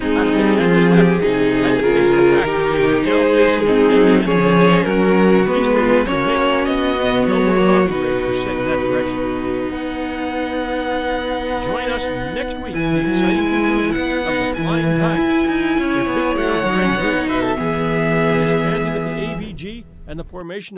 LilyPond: <<
  \new Staff \with { instrumentName = "violin" } { \time 4/4 \tempo 4 = 99 gis'2. ais'4~ | ais'4 c''4 gis'4 cis''4 | ais'4 b'4 cis''4 dis''4 | cis''4 b'2. |
fis''1~ | fis''4 gis''2 fis''4 | gis''2. fis''4~ | fis''8 e''2.~ e''8 | }
  \new Staff \with { instrumentName = "violin" } { \time 4/4 dis'4 f'8 g'8 gis'2 | g'4 gis'4 dis'4 gis'4 | fis'4. f'8 fis'2~ | fis'1 |
b'1~ | b'1~ | b'2 cis''2~ | cis''8 b'16 a'16 gis'2. | }
  \new Staff \with { instrumentName = "viola" } { \time 4/4 c'2 dis'4 f'4 | dis'2 c'4 cis'4~ | cis'4 b4 cis'4. b8~ | b8 ais8 dis'2.~ |
dis'1~ | dis'4 e'2~ e'8 dis'8 | e'2.~ e'8 dis'16 cis'16 | dis'4 b2. | }
  \new Staff \with { instrumentName = "cello" } { \time 4/4 gis8 g8 f4 c4 cis4 | dis4 gis4. fis8 f4 | fis4 gis4 ais4 b4 | fis4 b,2. |
b1~ | b4 e8 fis8 gis4 b4 | e4 e'8 dis'8 cis'8 b8 a8 fis8 | b8 b,8 e2. | }
>>